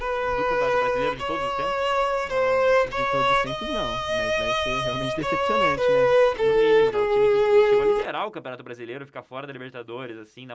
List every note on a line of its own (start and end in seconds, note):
0.00 1.15 B4
1.19 2.29 C#5
2.29 2.86 C5
2.91 3.46 C#5
3.46 5.19 D#5
5.22 5.77 C#5
5.77 6.35 B4
6.38 6.92 A4
6.92 8.05 G#4